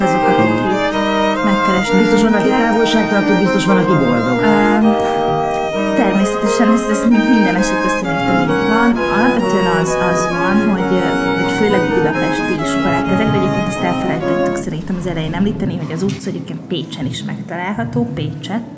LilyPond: <<
  \new Staff \with { instrumentName = "violin" } { \time 4/4 \tempo 4 = 131 c''4. d''8 dis''4 f''4~ | f''4 g''2.~ | g''8 f''2 dis''4.~ | dis''2.~ dis''8 g''8~ |
g''8 gis''4 f''4 fis''4 gis''8~ | gis''8 ais''4 gis''2 fis''8~ | fis''2~ fis''8 gis''4 e''8~ | e''8 dis''2~ dis''8 cis''4 | }
  \new Staff \with { instrumentName = "flute" } { \time 4/4 g'4 gis'4 ais'4 c''4 | ais'2.~ ais'8 c''8~ | c''4. ais'8 f'8 g'4.~ | g'8 ais'4 c''2 ais'8~ |
ais'8 c''4 gis'4 cis''4 b'8~ | b'8 ais'4 dis''4 cis''8 gis'8 ais'8~ | ais'4. b'8 a'8 gis'4.~ | gis'2~ gis'8 fis'8 f'4 | }
  \new Staff \with { instrumentName = "clarinet" } { \time 4/4 dis'1 | d'4 dis'2.~ | dis'4. d'4 ais4.~ | ais8 dis'4 gis'2 dis'8~ |
dis'4. cis'2 f'8~ | f'8 fis'2 f'4 cis'8~ | cis'4. dis'2 cis'8~ | cis'2 c'4 gis4 | }
  \new Staff \with { instrumentName = "bassoon" } { \time 4/4 c'8 ais8 gis4 g4 gis4 | ais4 dis4 dis'4 d'8 c'8 | ais8 gis4 ais4 dis4.~ | dis8 g4 gis8 ais8 c'8 cis'8 dis'8~ |
dis'8 gis4 cis'8 c'8 ais4 gis8~ | gis8 fis4 b4 cis'4 fis8~ | fis4. b8 ais8 c'8 gis8 cis'8 | cis8 fis8 gis4 gis,4 cis4 | }
>>